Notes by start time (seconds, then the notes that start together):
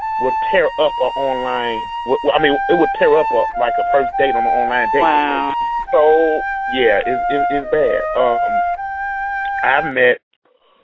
0.00 A5
0.62 A#5
2.36 G5
2.93 A5
3.52 F5
4.11 G5
4.68 A5
5.26 A#5
5.86 G5
7.02 F5
7.62 D#5
8.17 F5
8.76 G5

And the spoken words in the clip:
will tear up an online. I mean, it would tear up a like a first date on an online date. wow. So yeah, it's it, it's bad. Um, I met.